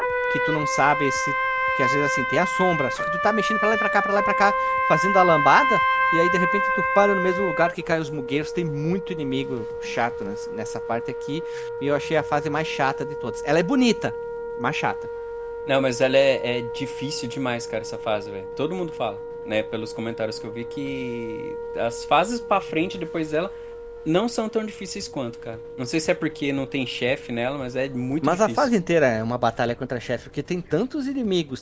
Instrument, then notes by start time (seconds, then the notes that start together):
trumpet
0.00 B4
0.57 C5
2.97 D5
4.16 C5
7.78 A#4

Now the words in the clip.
que tu não sabe se. Que às vezes assim, tem a sombra, só que tu tá mexendo pra lá e pra cá, pra lá e pra cá, fazendo a lambada, e aí de repente tu para no mesmo lugar que cai os mugueiros. Tem muito inimigo chato ness- nessa parte aqui, e eu achei a fase mais chata de todas. Ela é bonita, mas chata. Não, mas ela é, é difícil demais, cara, essa fase, velho. Todo mundo fala, né? Pelos comentários que eu vi, que as fases pra frente depois dela não são tão difíceis quanto, cara. Não sei se é porque não tem chefe nela, mas é muito Mas a difícil. fase inteira é uma batalha contra chefe, porque tem tantos inimigos.